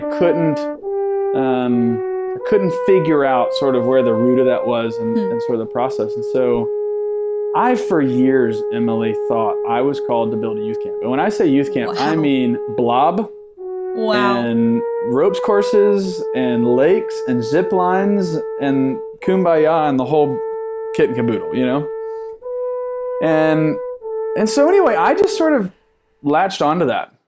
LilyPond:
\new Staff \with { instrumentName = "horn" } { \time 4/4 \tempo 4 = 75 d'4 g'4 fis'4 b'4 | c''2 ais'4 gis'4~ | gis'1~ | gis'1~ |
gis'4 fis'4 ais'4 b'4 | a'1 | b'4 a'2. | b'2 a'2 | }